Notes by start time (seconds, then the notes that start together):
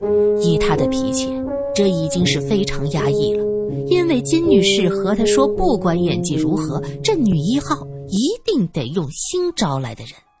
0.01 G#3
0.76 C4
1.46 C#4
2.21 C#3
2.98 G#3
3.68 C#3
4.45 G3
5.18 G#3
5.57 F#3
5.94 F3
6.30 D#3
6.66 C#3